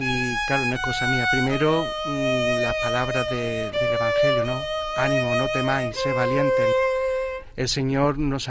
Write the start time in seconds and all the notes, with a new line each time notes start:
0.00 G#5
0.75 F#5
1.49 D#5
3.73 D5
4.44 D#5
5.95 C5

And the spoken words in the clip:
y claro, no es cosa mía. Primero, mmm, las palabras de, del Evangelio, ¿no? Ánimo, no temáis, sé valientes. El Señor nos